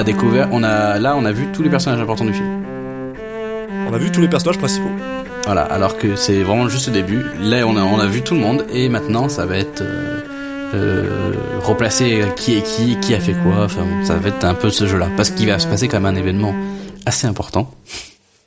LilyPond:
\new Staff \with { instrumentName = "cello" } { \time 4/4 \tempo 4 = 114 g4 d'4 a8 g8 f8 d8 | g4 c4 a4 g8 f8~ | f8 g4 c'8 b8 a4 b8 | e'8 cis'8 a8 d'8 ais8 g4 a8~ |
a8 d2 d'4 cis'8~ | cis'8 d'8 c'8 b4 c'8 b8 a8~ | a8 g8 f4 g4 c'8 b8 | a8 g8 fis8 e8 d4 g4 | }